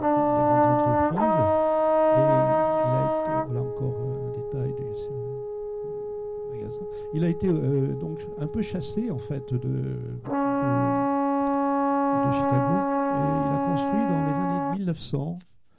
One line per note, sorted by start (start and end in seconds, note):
0.00 1.13 D4
1.20 3.46 D#4
3.46 10.25 G#4
10.25 14.77 C#4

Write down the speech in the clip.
des grandes entreprises. Et il a été, voilà encore euh, un détail du euh, magasin, il a été euh, donc un peu chassé en fait de, de, Chicago et il a construit dans les années 1900,